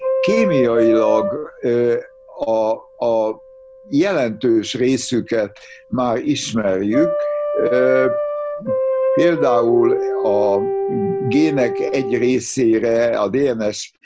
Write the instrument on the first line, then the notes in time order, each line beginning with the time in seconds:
horn
0.00 C5
0.73 D5
1.40 C5
6.92 D5
8.65 C5
9.34 B4
9.68 G4